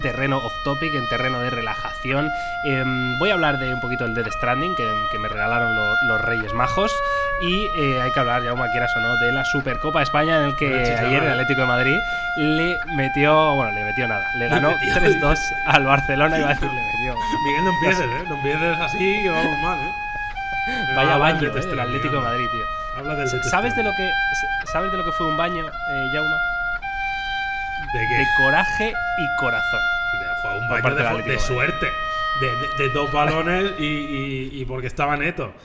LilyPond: \new Staff \with { instrumentName = "oboe" } { \time 4/4 \tempo 4 = 56 dis''2 f''2 | dis''4 f''4 cis''4 dis''4 | f''4 dis''4 f''2 | g''2.~ g''8 gis''8 |
ais''4 gis''2 g''4 | dis''4. f''8 g''4 dis''4 | f''4 g''4 gis''4 f''4~ | f''4 dis''2. | }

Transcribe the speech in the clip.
terreno off topic, en terreno de relajación. Eh, voy a hablar de un poquito del Dead Stranding que, que me regalaron lo- los Reyes Majos. Y eh, hay que hablar, ya como quieras o no, de la Supercopa de España en el que ayer el. Atlético de Madrid le metió, bueno, le metió nada, le ganó metió, 3-2 al Barcelona, iba a decir, le metió. Miguel, no empieces, ¿eh? No empieces así, que vamos mal, ¿eh? Venga, Vaya baño del eh, del Stranding, Atlético de. Madrid, tío. Habla del ¿Sabes de lo que sabes de lo que fue un baño, eh, Jauma? ¿De qué? De coraje y corazón. De- Fue un baño de, de suerte. De, dos balones y, y- y porque estaba neto.